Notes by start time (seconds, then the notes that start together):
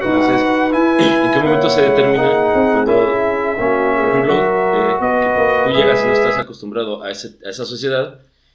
0.00 D#4 F#4 B4 F#5
0.71 E4 G#5
1.44 A#3 C#5 F#5
1.82 G#3
2.16 A#3 D#4 G#4
2.54 C4
2.85 C#4 E4 E5
3.58 A#3 C#4 F#4
3.94 G#4
4.27 F#3 F#4 A#4
4.99 B3 B4 D#5
5.36 A#3
5.72 G#3 G#4 E5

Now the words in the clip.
Entonces, ¿en qué momento se determina cuando, por ejemplo, eh, que tú llegas y no estás acostumbrado a, a esa sociedad?